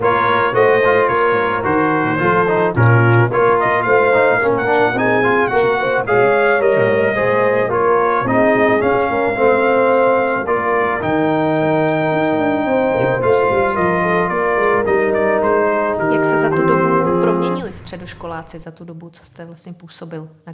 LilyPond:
<<
  \new Staff \with { instrumentName = "trumpet" } { \time 4/4 \tempo 4 = 109 cis''4 dis''4 cis''4 c''4~ | c''4 ais'4 cis''8 dis''8 f''4~ | f''16 fis''8. gis''4 fis''4 f''4 | dis''2 cis''4 dis''4 |
f''2. d''4 | g''1 | f''4 dis''4 d''4 dis''8 d''8 | c''4 ais'4 c''4 gis'4 | }
  \new Staff \with { instrumentName = "horn" } { \time 4/4 ais'4 c''4 ais'2 | a'4 f'4 ais'4 c''4 | ais'4 gis'4 ais'8 c''8 cis''4~ | cis''4 c''4 ais'4 gis'4~ |
gis'8 ais'8 c''2 ais'4~ | ais'2. c''4~ | c''4 ais'8 a'8 ais'2~ | ais'8 gis'8 g'2 f'4 | }
  \new Staff \with { instrumentName = "trombone" } { \time 4/4 f'4 fis'8 f'4. fis'4 | f'8 dis'8 cis'4 f'4. dis'8 | cis'8 d'8 dis'8 f'8 fis'4 gis'4 | ais'4 gis'4 f'4 dis'4 |
cis'4 c'2 f'4 | dis'1 | f'2. dis'4~ | dis'2 c'2 | }
  \new Staff \with { instrumentName = "tuba" } { \time 4/4 ais4 a4 ais4 dis4 | f4 ais,4 ais4 a4 | ais4 c'4 ais4 gis4 | g4 gis4 ais4 c'4 |
cis'4 a2 ais4 | dis2 dis'8 d'8 c'8 ais8 | a8 g8 f4 ais8 gis8 g4 | gis4 dis4 e4 f4 | }
>>